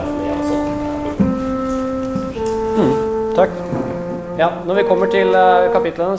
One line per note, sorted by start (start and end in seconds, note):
0.00 1.16 D4
1.16 2.34 C4
2.34 3.48 A3
3.48 4.65 F3
4.73 5.86 A#3